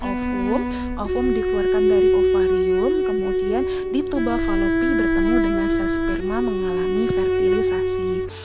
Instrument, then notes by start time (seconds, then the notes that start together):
viola
0.01 B3
1.04 F#4
4.15 E4
6.19 F#4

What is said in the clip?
ovum. Ovum dikeluarkan dari ovarium, kemudian di tuba falopi bertemu dengan sel sperma mengalami fertilisasi.